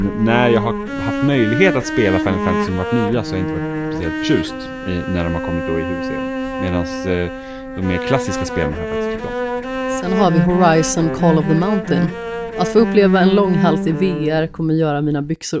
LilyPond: \new Staff \with { instrumentName = "cello" } { \time 4/4 \tempo 4 = 134 gis2 cis'4 d'4 | dis'4 gis4 ais4 dis4~ | dis4 dis'4 c'2~ | c'1~ |
c'4. b4 c'8 b8 a8~ | a8 b4 c'4 a8 f8 g8 | c'8 c8 f8 g8 a8 f8 ais4 | a8 g8 fis4 g4 d4 | }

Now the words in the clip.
när jag har haft möjlighet att spela Final Fantasy som varit nya så har jag inte varit speciellt förtjust i, när de har kommit då i huvudserien. Medan eh, de mer klassiska spelen har jag faktiskt tyckt om. Sen har vi Horizon Call of the Mountain. Att få uppleva en långhals i VR kommer göra mina byxor